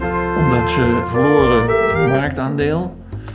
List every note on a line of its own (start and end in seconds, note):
0.00 1.11 F3
0.00 1.67 F4
0.00 1.10 A4
0.00 1.08 C5
1.10 1.65 A#3
1.10 2.20 A#4
1.10 1.68 D5
1.65 1.93 A3
1.65 2.20 G4
1.65 1.95 E5
1.95 2.20 G3
1.95 2.07 F5
2.07 2.20 G5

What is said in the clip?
omdat ze verloren marktaandeel